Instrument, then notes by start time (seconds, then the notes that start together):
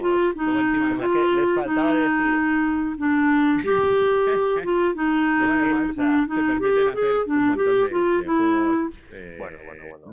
clarinet
0.00 F4
0.34 D#4
0.99 F4
1.63 D#4
2.97 D4
3.64 G4
4.63 F4
4.94 D#4
5.94 D4
6.26 D#4
6.60 G4
6.93 G#4
7.26 D4
7.55 G4
7.90 F4
8.24 E4